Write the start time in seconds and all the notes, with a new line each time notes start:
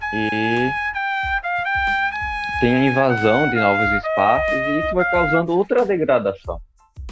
0.00 G#5
0.93 G5
1.43 F5
1.65 G5
2.11 G#5
3.08 F#5
3.55 F5
4.03 D#5
4.98 F5